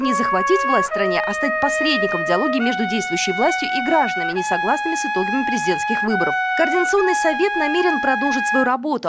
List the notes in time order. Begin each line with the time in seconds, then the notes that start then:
0.00 C#5
0.90 D#5
2.59 F#5
4.34 G#5
6.09 F#5
6.96 G#5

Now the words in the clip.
не захватить власть в стране, а стать посредником в диалоге между действующей властью и гражданами, не согласными с итогами президентских выборов. Координационный совет намерен продолжить свою работу.